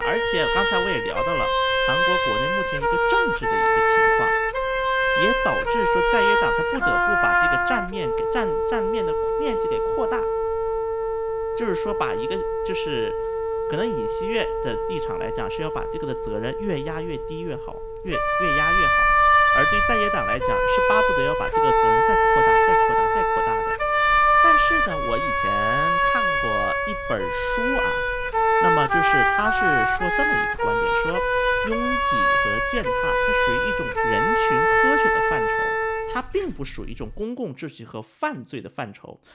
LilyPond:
\new Staff \with { instrumentName = "oboe" } { \time 4/4 \tempo 4 = 53 ais'4 c''4. ais'8 a'4 | c''4 ais'4 f'4 a'4~ | a'1~ | a'1 |
d''2 b'4 a'4~ | a'4 d''4 cis''2 | b'4 a'8 g'8 fis'8 gis'8 ais'8 b'8 | cis''4 b'4 a'2 | }